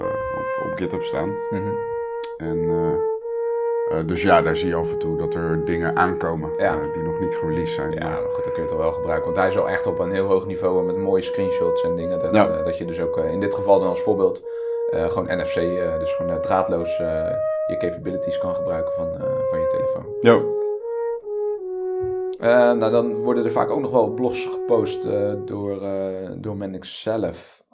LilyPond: \new Staff \with { instrumentName = "horn" } { \time 4/4 \tempo 4 = 75 c''4 ais'2 a'4 | ais'4 gis'2. | ais'2 b'2~ | b'4 ais'4 b'4 cis''4 |
b'2 ais'4 cis''4~ | cis''4 dis''4. cis''4. | c''4 gis'4 ais'8 gis'8 fis'4 | gis'2 fis'2 | }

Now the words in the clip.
op, op GitHub staan. Mhm. En, eh, eh, dus ja, daar zie je af en toe dat er dingen aankomen Ja. eh, die nog niet gereleased zijn. Ja, Maar- maar goed, dan kun je het wel gebruiken. Want hij is wel echt op een heel hoog niveau met mooie screenshots en dingen. Dat, Ja. eh, dat je dus ook eh, in dit geval dan als voorbeeld eh, gewoon NFC, eh, dus gewoon eh, draadloos eh, je capabilities kan gebruiken van, eh, van je telefoon. ja. Eh, nou, dan worden er vaak ook nog wel blogs gepost eh, door, eh door Mendix zelf.